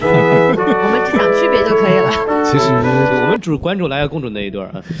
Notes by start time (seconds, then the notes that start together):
0.00 E3 B3 G#4 E5
0.54 F#3 F#4 A4 D5
1.11 G#3 E4 B4
1.68 A3 A4 C#5
2.26 D4 F#4 A4
2.54 C#4 E4
2.83 B3 D4 B4
3.12 G#4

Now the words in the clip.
我们只讲区别就可以了。其实就我们只关注莱娅公主那一段啊。